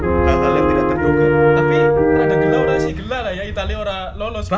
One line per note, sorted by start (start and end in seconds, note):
0.00 0.50 F3
0.00 0.98 C4
0.00 1.94 F4
0.00 0.97 G#4
0.51 0.98 D#3
0.97 1.95 D3
0.97 2.93 A#3
0.97 1.93 A#4
1.95 2.93 D#3
1.95 2.92 D#4
1.95 2.93 G4